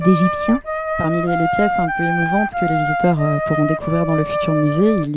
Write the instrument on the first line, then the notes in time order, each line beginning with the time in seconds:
flute
0.00 D5
0.64 D#5
1.26 F5
1.87 G5
2.52 F5
3.16 D#5
3.80 D5